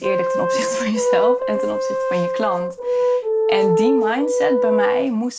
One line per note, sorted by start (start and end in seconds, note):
0.01 0.93 C5
0.94 1.38 B4
1.38 2.77 C5
2.78 3.22 B4
3.22 4.14 A4
4.16 5.09 B4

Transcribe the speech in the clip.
eerlijk ten opzichte van jezelf en ten opzichte van je klant. En die mindset bij mij moest